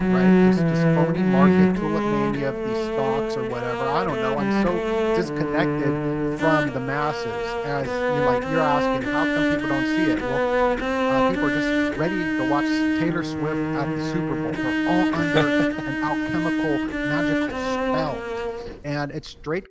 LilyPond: \new Staff \with { instrumentName = "cello" } { \time 4/4 \tempo 4 = 103 fis4 e4 fis4 gis4 | a2 ais4 a8 g8 | a4 d2 d'8 ais8~ | ais4. b4 c'4 d'8~ |
d'8 dis'4 b4 c'4 d'8~ | d'8 dis'2 dis4.~ | dis4 dis'4 d'4 dis'4~ | dis'4 d'4 c'4 ais4 | }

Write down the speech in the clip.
right? This this phony market, mm-hmm. tulip mania of these stocks or whatever. I don't know. I'm so disconnected from the masses. As you're like, you're asking, how come people don't see it? Well, uh, people are just ready to watch Taylor Swift at the Super Bowl. They're all under an alchemical, magical spell. And it's straight